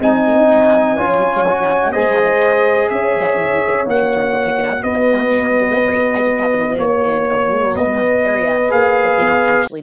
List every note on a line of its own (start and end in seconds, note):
0.00 0.97 C4
0.00 0.97 D#4
0.00 0.96 D#5
0.00 1.92 G#5
0.96 1.94 C#4
0.96 1.46 F4
0.96 1.92 C#5
1.48 1.94 F#4
1.92 2.90 G#3
1.92 3.86 G#4
1.92 2.89 C5
1.92 2.89 D#5
2.89 3.85 C#4
2.89 4.83 C#5
2.89 3.86 E5
3.85 4.82 A#3
3.85 8.69 F#4
3.85 4.83 F#5
4.83 6.77 B3
4.83 6.76 B4
4.83 6.76 D#5
6.77 7.74 A#3
6.77 7.75 C#5
6.77 7.74 C#5
7.74 8.71 B3
7.74 9.67 B4
7.74 8.71 D#5
8.69 9.20 A#3
8.69 9.66 G#4
8.69 9.68 F5
9.20 9.68 B3